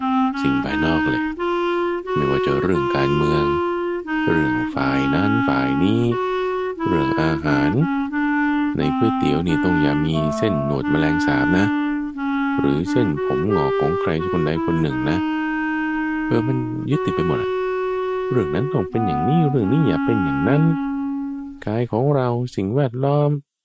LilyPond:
\new Staff \with { instrumentName = "clarinet" } { \time 4/4 \tempo 4 = 89 c'8 cis'8 dis'4 f'4 fis'4 | f'2 dis'4 cis'4~ | cis'4 fis'4 e'4 d'8 cis'8 | d'4 c'4 d'4 a4 |
d'2 cis'4 d'8 fis'8 | g'4 fis'8 e'8 dis'2~ | dis'4 fis'2. | b4 cis'2. | }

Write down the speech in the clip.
สิ่งภายนอกเลยไม่ว่าจะเรื่องการเมืองเรื่องฝ่ายนั้นฝ่ายนี้เรื่องอาหารในก๋วยเตี๋ยวนี่ต้องอย่ามีเส้นหนวดแมลงสาบนะหรือเส้นผมหงอกของใครคนใดคนหนึ่งนะเออมันยึดติดไปหมดอะเรื่องนั้นต้องเป็นอย่างนี้เรื่องนี้อย่าเป็นอย่างนั้นกายของเราสิ่งแวดล้อม